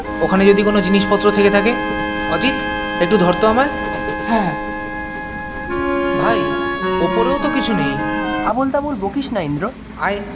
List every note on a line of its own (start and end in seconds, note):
0.00 5.67 G#3
0.00 5.66 D#4
0.00 5.68 C5
0.00 6.81 G#5
5.67 6.80 C#4
5.67 6.78 F4
5.67 7.95 C#5
6.78 7.36 F#3
6.78 7.07 F#4
6.78 7.37 A#5
7.08 7.36 F4
7.37 8.50 G#3
7.37 7.65 D#4
7.37 8.21 G#5
7.65 7.93 C#4
7.93 8.50 D#4
7.93 8.50 C5
8.21 8.49 F#5